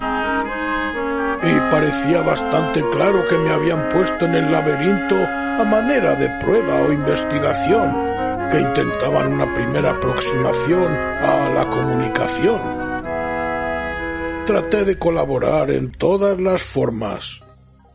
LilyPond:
<<
  \new Staff \with { instrumentName = "flute" } { \time 4/4 \tempo 4 = 129 gis'8 ais'8 c''4 cis''4 dis''4 | f''2 cis''2 | dis''4 f''2.~ | f''2 cis''4 dis''4 |
f''4 fis''4 f''4 dis''4 | cis''2. dis''4 | e''4 fis''2. | e''2 b'2 | }
  \new Staff \with { instrumentName = "oboe" } { \time 4/4 dis'4 gis'4. g'8 gis'4~ | gis'8 ais'8 c''4 ais'2 | gis'1~ | gis'1~ |
gis'4 ais'4 gis'8 cis''4 c''8 | gis'4 ais'8 b'8 cis''8 ais'8 gis'4~ | gis'4 cis''8 a'8 b'4. fis'8 | gis'1 | }
  \new Staff \with { instrumentName = "clarinet" } { \time 4/4 c'8 cis'8 dis'4 cis'4 c'4 | cis'4 c'4 f'4 fis'4 | dis'4 cis'2.~ | cis'2 f'4 dis'4 |
cis'4. dis'8 f'16 fis'16 gis'4 fis'8 | f'4 fis'2. | e'2. dis'4 | b2 e'2 | }
  \new Staff \with { instrumentName = "bassoon" } { \time 4/4 gis2 ais4 c'4 | cis'4 a4 ais2 | c'4 cis'2 cis4~ | cis2 cis'4 c'4 |
cis'8 b16 cis'16 ais8 c'8 cis'4 gis4 | cis4 fis8 gis8 ais4 c'4 | cis'8 b8 a4 b4 b,4 | e1 | }
>>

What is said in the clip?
Y parecía bastante claro que me habían puesto en el laberinto a manera de prueba o investigación, que intentaban una primera aproximación a la comunicación. Traté de colaborar en todas las formas,